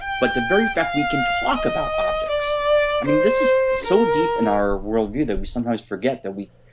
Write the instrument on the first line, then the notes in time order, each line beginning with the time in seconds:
violin
0.00 G5
0.76 F5
1.55 D#5
2.28 D5
3.06 C5
3.84 A#4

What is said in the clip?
but the very fact we can talk about objects I mean, this is so deep in our worldview that we sometimes forget that we,